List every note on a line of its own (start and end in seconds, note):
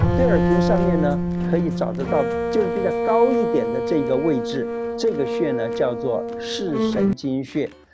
0.00 2.03 F3
2.06 6.73 A#3
6.73 6.94 A3
6.95 7.13 G3